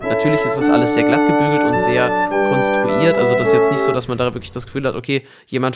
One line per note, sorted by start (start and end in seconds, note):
0.00 0.58 C#4
0.00 0.58 E4
0.00 2.28 A4
0.00 0.57 E5
0.58 3.12 D4
0.58 1.72 D4
0.58 1.72 F#5
1.72 2.29 F#3
1.72 2.29 A5
2.29 3.43 G3
2.29 3.43 B4
2.29 2.87 G5
2.87 4.00 E5
3.15 3.42 B3
3.42 3.99 A3
3.42 3.98 C#4
3.42 3.71 A4
3.71 3.99 G4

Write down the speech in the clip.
Natürlich ist das alles sehr glatt gebügelt und sehr konstruiert. Also das ist jetzt nicht so, dass man da wirklich das Gefühl hat, okay, jemand